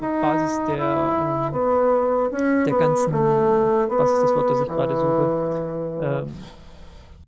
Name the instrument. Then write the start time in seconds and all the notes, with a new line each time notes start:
bassoon
0.00 D#4
0.78 E4
1.52 B3
2.31 C#4
2.68 B3
3.11 A3
3.88 B3
4.67 E3